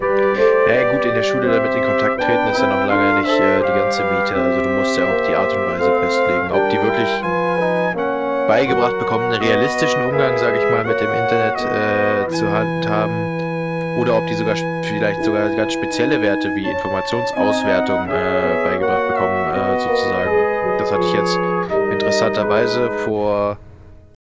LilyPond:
<<
  \new Staff \with { instrumentName = "trumpet" } { \time 4/4 \tempo 4 = 83 d''2 e''4 g''4 | f''8 e''8 f''4 e''2 | f''4 g''4 gis''4 fis''4~ | fis''4 dis''4 e''4 fis''4 |
dis''4 gis''2.~ | gis''2. a''4 | gis''8 fis''8 e''4 fis''8 e''8 dis''4~ | dis''4 cis''4 dis''4 b'4 | }
  \new Staff \with { instrumentName = "horn" } { \time 4/4 b'8 c''8 d''4 c''4 b'4 | a'8 c''4 b'8 c''2~ | c''4 ais'4 b'4 cis''4 | ais'4 b'2 cis''4 |
b'1~ | b'2. cis''4 | dis''4 cis''2 b'4~ | b'2 ais'4 gis'4 | }
  \new Staff \with { instrumentName = "trombone" } { \time 4/4 g'2. d'8 e'8 | f'8 a'8 g'2. | c'4 d'8 e'8 f'8 dis'8 cis'4 | fis'2 gis'4 fis'4~ |
fis'4 e'2.~ | e'1 | dis'4 gis'4 fis'2 | gis'2 dis'2 | }
  \new Staff \with { instrumentName = "tuba" } { \time 4/4 g8 a8 b8 g8 c'4 b8 c'8 | d'4 g4 c'4 ais4 | a4 g4 f4 ais4 | fis4 b4 ais8 gis8 ais4 |
b4 e2.~ | e4 e'4 dis'4 cis'4 | c'4 cis'8 b8 ais4 b8 ais8 | gis8 fis8 f4 g4 gis4 | }
>>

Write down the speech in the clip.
Ja, gut, in der Schule damit in Kontakt treten ist ja noch lange nicht äh, die ganze Miete. Also du musst ja auch die Art und Weise festlegen. Ob die wirklich beigebracht bekommen, einen realistischen Umgang, sage ich mal, mit dem Internet äh, zu handhaben, oder ob die sogar vielleicht sogar ganz spezielle Werte wie Informationsauswertung äh, beigebracht bekommen, äh, sozusagen. Das hatte ich jetzt interessanterweise vor